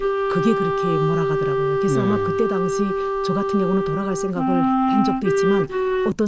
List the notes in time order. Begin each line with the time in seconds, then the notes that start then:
0.00 G4
4.35 C4
5.22 G4
5.69 F#4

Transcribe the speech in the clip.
그게 그렇게 몰아가더라고요. 그래서 네. 아마 그때 당시 저 같은 경우는 돌아갈 생각을 한 적도 있지만 어떤